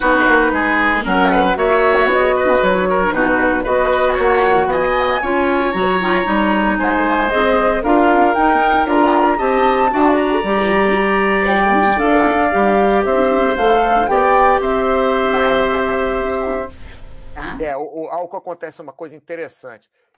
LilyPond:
<<
  \new Staff \with { instrumentName = "flute" } { \time 4/4 \tempo 4 = 115 b'2 fis''4 e''4 | dis''4 cis''4 b'4 dis''4 | fis''4 gis''2 ais''4~ | ais''4 gis''4 dis''4 f''4 |
g''4 ais''4 a''4. ais''8~ | ais''2 g''4 f''4~ | f''4 e''4 f''4 g''4 | e''1 | }
  \new Staff \with { instrumentName = "oboe" } { \time 4/4 fis'4 gis'4 ais'8 b'8 cis''4~ | cis''8 b'4 ais'8 fis'4 b'4 | cis''4 dis''4 cis''2~ | cis''4 c''2 ais'4~ |
ais'2 dis''4 d''4~ | d''1~ | d''4 c''2 d''4 | c''1 | }
  \new Staff \with { instrumentName = "clarinet" } { \time 4/4 dis'2 cis'4 fis'4~ | fis'2 dis'4 fis'4~ | fis'2 f'4 fis'8 f'8 | dis'2 gis'4 f'4 |
dis'4 f'4 g'4 fis'4 | g'2. a'4 | g'2 a'4 g'4~ | g'1 | }
  \new Staff \with { instrumentName = "bassoon" } { \time 4/4 b8 ais8 gis4 fis4 ais4 | b4 fis4 b,4 b4 | ais4 b4 cis'4 fis4 | g4 gis4 c'4 d'4 |
dis'4 d'4 c'4 d'4 | g2. d'4 | g4 c'4 a4 b4 | c'1 | }
>>